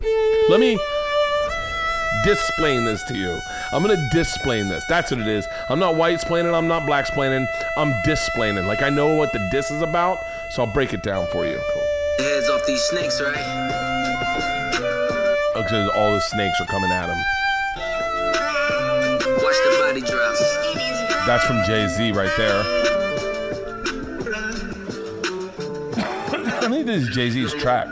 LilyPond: \new Staff \with { instrumentName = "violin" } { \time 4/4 \tempo 4 = 81 a'4 d''4 e''2 | fis''2. e''4~ | e''1~ | e''2. d''4~ |
d''2 f''2 | d''4 e''4 f''8 a''8 g''4 | e''4 d''4 c''4 d''4 | e''2 d''2 | }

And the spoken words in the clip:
Let me displain this to you. I'm gonna displain this. That's what it is. I'm not white splaining. I'm not black splaining. I'm displaining. Like I know what the dis is about, so I'll break it down for you. Cool. heads off these snakes, right? Oh, because all the snakes are coming at him. Watch the body drop. That's from Jay Z right there. I think this is Jay Z's track.